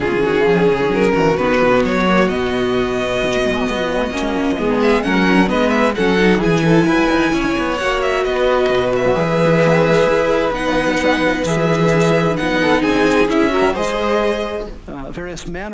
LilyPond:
<<
  \new Staff \with { instrumentName = "violin" } { \time 4/4 \tempo 4 = 131 gis'2 ais'4 b'4 | cis''4 dis''2.~ | dis''2~ dis''8 e''8 fis''4 | dis''8 e''8 fis''4 gis''2~ |
gis''4 fis''8 e''8 dis''4. e''8~ | e''2. fis''4~ | fis''4 e''2 fis''4 | gis''4 e''4 dis''2 | }
  \new Staff \with { instrumentName = "violin" } { \time 4/4 f'8 fis'8 gis'4. fis'4.~ | fis'1~ | fis'2 gis'4 ais'4 | b'4 a'4 gis'8 a'8 b'4 |
cis''2 b'2~ | b'1~ | b'2.~ b'8 a'8 | gis'4. ais'8 c''2 | }
  \new Staff \with { instrumentName = "viola" } { \time 4/4 cis'2. b4~ | b8 ais8 b2.~ | b4 cis'4 b4 cis'4 | b4 cis'8 dis'8 e'2~ |
e'4 fis'2. | gis'2. dis'4~ | dis'4 gis'2 dis'4~ | dis'4 e'8 fis'8 gis'2 | }
  \new Staff \with { instrumentName = "cello" } { \time 4/4 cis8 dis8 f8 cis8 fis8 e8 dis8 b,8 | fis4 b,2. | b4 ais4 gis4 fis4 | gis4 fis4 e4 e'8 dis'8 |
cis'8 b8 ais4 b4 b,4 | e2 e'4 b4~ | b4 e2 b4 | c'4 cis'4 gis2 | }
>>